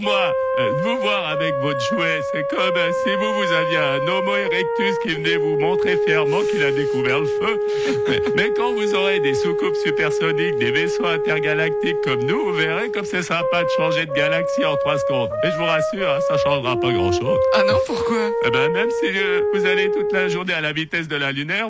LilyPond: \new Staff \with { instrumentName = "horn" } { \time 4/4 \tempo 4 = 94 c''2 cis''2 | c''2. ais'4 | gis'1~ | gis'1~ |
gis'1~ | gis'4 c''4 cis''2 | dis''4 cis''4 f'4 c''4 | ais'2 gis'2 | }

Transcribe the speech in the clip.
moi, euh, de vous voir avec votre jouet, c'est comme euh, si vous vous aviez un Homo erectus qui venait vous montrer fièrement qu'il a découvert le feu. mais, mais quand vous aurez des soucoupes supersoniques, des vaisseaux intergalactiques comme nous, vous verrez comme c'est sympa de changer de galaxie en trois secondes. Mais je vous rassure, hein, ça changera pas grand chose. Ah non, pourquoi? Eh ben même si euh, vous allez toute la journée à la vitesse de la lunaire,